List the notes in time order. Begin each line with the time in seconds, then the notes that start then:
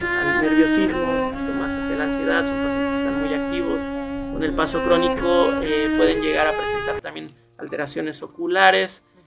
0.00 F4
0.43 D#4
0.91 C4
1.33 C#4
4.71 C4
5.19 C#4
5.65 D#4
6.10 G#4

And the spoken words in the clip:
el nerviosismo, un poquito más hacia la ansiedad, son pacientes que están muy activos. Con el paso crónico eh, pueden llegar a presentar también alteraciones oculares.